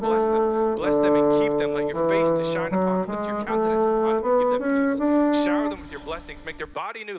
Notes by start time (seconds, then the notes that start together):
0.00 A3
0.81 D3
1.92 E3
2.70 F#3
3.07 G#3
3.47 A3
4.22 B3
4.58 C#4
4.98 D4